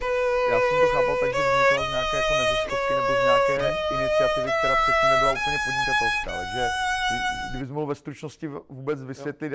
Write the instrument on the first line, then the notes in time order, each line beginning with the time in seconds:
violin
0.00 B4
1.32 C#5
1.77 D#5
2.69 C#5
3.59 D#5
4.47 E5
5.35 G#5
6.28 F#5